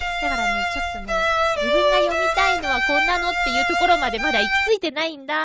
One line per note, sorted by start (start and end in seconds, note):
0.00 1.04 F5
1.07 1.56 E5
1.56 2.08 D5
2.10 2.34 E5
2.34 2.60 F5
2.62 3.12 G5
3.12 4.16 F5
4.17 4.69 G5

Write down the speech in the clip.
だからね、ちょっとね、自分が読みたいのはこんなのっていうところまでまだ行き着いてないんだ。